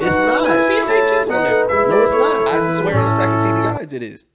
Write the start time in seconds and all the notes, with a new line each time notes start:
0.00 D#4 F#4 B4 F#5
0.44 E4 G#5
0.85 A3 C#5 A5
1.27 B3 D#4 B4 F#5
1.47 A3
1.67 G#3 E4 E5
1.90 D5
2.11 A3 C#5
2.30 A4
2.49 E3 B4
2.74 G#4
2.87 A2 C#4 D4
2.94 E4 A4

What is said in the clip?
it's not. CMH is on there. no, it's not. I swear on a stack of TV guides, it is.